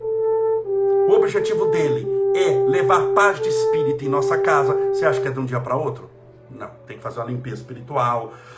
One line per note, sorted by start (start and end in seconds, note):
0.00 0.64 A4
0.64 1.31 G4
1.35 2.02 A4
2.02 3.36 G4
3.36 4.01 A4
4.01 5.36 G4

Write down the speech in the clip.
O objetivo dele é levar paz de espírito em nossa casa. Você acha que é de um dia para outro? Não, tem que fazer uma limpeza espiritual,